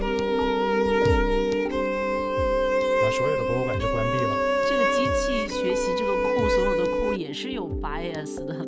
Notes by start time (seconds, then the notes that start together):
0.00 A#4
1.70 C5
3.79 C#5
5.50 B4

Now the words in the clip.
然后所有的博物馆就关闭了。这个机器学习这个库，所有的库也是有 bias 的。